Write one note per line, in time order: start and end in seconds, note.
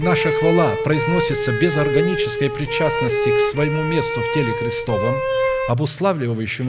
0.01 0.89 A4
0.91 1.30 A#4
1.30 2.62 G#4
2.66 3.09 A#4
3.09 3.53 G#4
3.53 4.86 A#4
4.88 5.71 C5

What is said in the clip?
наша хвала произносится без органической причастности к своему месту в теле Христовом, обуславливающим